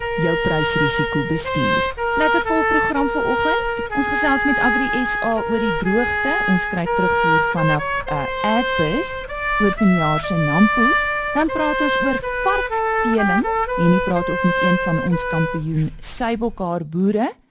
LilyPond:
\new Staff \with { instrumentName = "oboe" } { \time 4/4 \tempo 4 = 123 ais'2. c''4 | ais'4 a'4 ais'2 | gis'2. ais'4 | gis'2 ais'4. c''8 |
cis''8 c''2~ c''8 d''4 | e''4 d''2~ d''8 c''8~ | c''4 b'4 a'4 g'8 a'8 | b'4 c''2 b'4 | }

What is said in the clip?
jou prysrisiko bestuur. Lekker vol program vir oggend. Ons gesels met Agri SA oor die droogte. Ons kry terugvoer vanaf uh, Agbus oor vanjaar se Nampo. Dan praat ons oor varkteeling en hy praat ook met een van ons kampioen seibelkaar boere